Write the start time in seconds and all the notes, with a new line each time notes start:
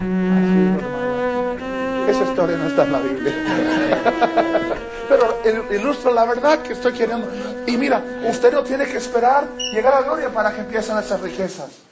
0.00 F#3
0.79 B3
1.59 C4
2.36 C#4
3.17 D#4
3.92 E4
4.77 A#3
5.50 B3